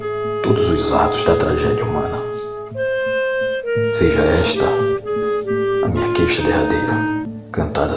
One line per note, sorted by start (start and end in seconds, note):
0.00 2.71 G#4
2.74 3.63 C5
3.63 4.54 A#4
4.54 4.99 G4
5.02 5.43 G#4
5.43 5.89 G4
5.93 6.36 F4
6.36 7.25 D#4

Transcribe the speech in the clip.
todos os atos da tragédia humana. Seja esta a minha queixa derradeira, cantada